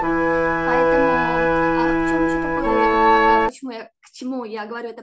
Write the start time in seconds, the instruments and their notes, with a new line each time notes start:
0.00 bassoon E3, clarinet E4, oboe B4, flute G#5
2.62 bassoon A3, oboe C#5, flute A5